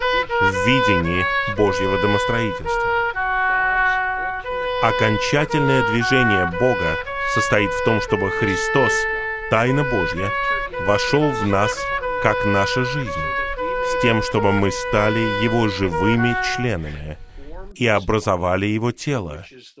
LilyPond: \new Staff \with { instrumentName = "oboe" } { \time 4/4 \tempo 4 = 115 b'8 ais'8 b'4 cis''4 b'4~ | b'4 ais'4 fis'2~ | fis'8 b'2 ais'4 fis'8~ | fis'8 b'4 cis''4 b'4 a'8~ |
a'2~ a'8 b'4 cis''8~ | cis''8 b'4 a'8 b'8 cis''8 b'4~ | b'4 cis''4 b'4. ais'8 | b'2~ b'8 ais'8 fis'4 | }